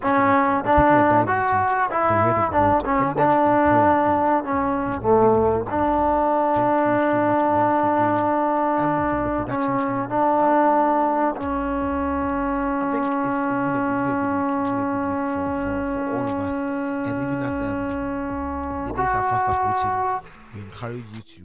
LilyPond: \new Staff \with { instrumentName = "trombone" } { \time 4/4 \tempo 4 = 95 cis'4 d'4 fis'4 e'4 | d'8 cis'8 d'2 cis'4 | a4 d'2.~ | d'2. cis'4 |
d'2 cis'2~ | cis'1~ | cis'1~ | cis'2 fis'2 | }